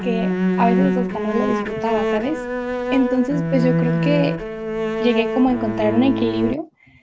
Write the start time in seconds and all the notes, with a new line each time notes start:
0.00 F#3
1.11 G#3
1.68 A3
2.21 B3
3.30 E3
4.38 A3
5.47 A2